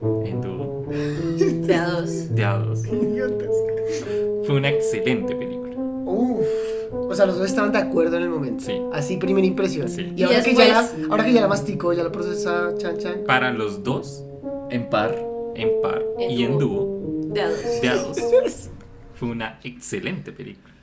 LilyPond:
\new Staff \with { instrumentName = "tuba" } { \time 4/4 \tempo 4 = 104 a,8 b,8 cis8 d8 e2 | a,4 gis4 a4 gis4 | a4 b4 c'4 a4 | b4 c'2 b4 |
c'4 f4 ais4 dis4 | cis4 gis2. | cis4 cis'4 ais4 a4 | ais8 gis8 g8 dis8 gis8 ais8 cis'8 ais8 | }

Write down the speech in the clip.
en dúo, De a dos. de a dos, Idiotas. fue una excelente película. Uf. O sea, los dos estaban de acuerdo en el momento. Sí. Así, primera impresión. Sí. Y, Y ahora, que ya la, ahora que ya la masticó, ya la procesa Chan Chan. Para los dos, En par. en par En y en dúo. dúo, De a dos. de a dos, fue una excelente película.